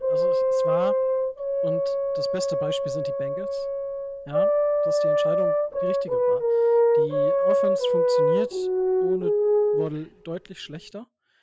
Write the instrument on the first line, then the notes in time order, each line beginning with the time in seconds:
horn
0.00 C5
1.36 C#5
4.31 D5
5.72 C#5
6.07 B4
6.40 A#4
7.09 C#5
7.79 B4
8.51 F#4
9.20 G#4